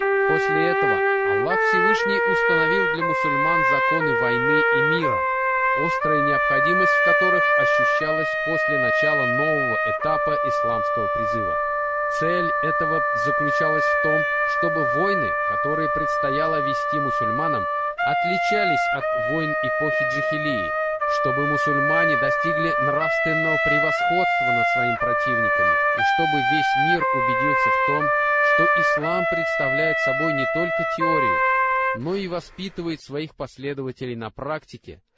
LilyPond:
\new Staff \with { instrumentName = "trumpet" } { \time 4/4 \tempo 4 = 60 g'4. a'8 ais'4 c''4 | ais'4 c''4 d''2 | dis''2 d''2~ | d''1~ |
d''2 f''4 dis''4~ | dis''4 d''2 e''4 | f''4 d''4 g''4 c''4 | d''4 e''2 c''4 | }